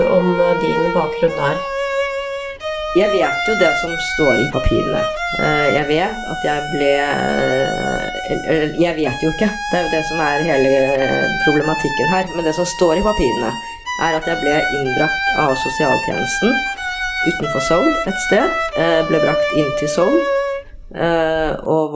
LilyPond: \new Staff \with { instrumentName = "violin" } { \time 4/4 \tempo 4 = 93 ais'2 cis''2 | dis''4 f''4 fis''4 dis''4 | f''4 fis''2.~ | fis''2 gis''2~ |
gis''4 g''4 a''4 ais''4~ | ais''4. b''8 fis''4 g''4 | a''4 g''4 fis''4 e''4 | fis''8 e''8 d''2 cis''4 | }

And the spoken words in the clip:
om din bakgrunn der? Jeg vet jo det som står i papirene. Eh, jeg vet at jeg ble Eller jeg vet jo ikke, det er jo det som er hele problematikken her. Men det som står i papirene, er at jeg ble innbrakt av sosialtjenesten utenfor Seoul et sted. Eh, ble brakt inn til Seoul eh, og